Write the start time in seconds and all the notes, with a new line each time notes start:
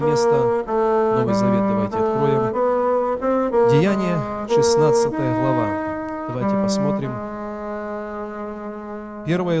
0.00 A#3
0.66 A3
1.25 G3
1.91 A3
2.52 B3
3.21 C4
3.51 A#3
3.85 G#3
4.47 A#3
5.10 D#4
6.40 G3
7.01 G#3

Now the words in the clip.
место, Новый Завет давайте откроем– Деяние, 16 глава. Давайте посмотрим. Первая